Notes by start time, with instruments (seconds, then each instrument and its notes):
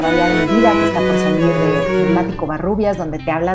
0.00 cello B3, viola D#4, violin B4 F#5
0.27 cello A3
0.46 cello G#3, viola E4, violin E5
0.91 cello F#3, viola F#4, violin D#5
1.38 cello E3, viola G#4, violin C#5
1.85 cello F#3, viola F#4, violin A#4
2.06 viola E4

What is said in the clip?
Bahía de mi Vida que está por salir de, de Mático Barrubias, donde te habla